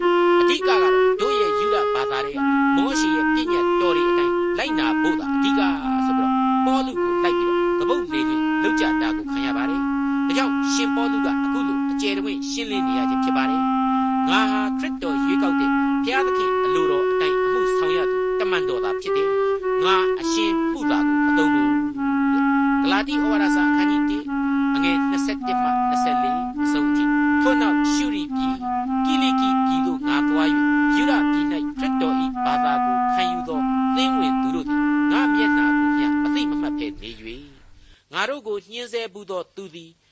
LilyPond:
\new Staff \with { instrumentName = "clarinet" } { \time 4/4 \tempo 4 = 52 f'8 fis'8 gis'4 cis'8 dis'8 f'4 | dis'8 cis'8 c'4 f'4 dis'4 | cis'2. c'4~ | c'4 cis'4 fis'2~ |
fis'8 g'8 fis'8 e'8 d'4 cis'4 | d'4 cis'4 b4 d'4~ | d'8 c'16 b16 c'4 d'4. c'8 | b4 c'4 d'2 | }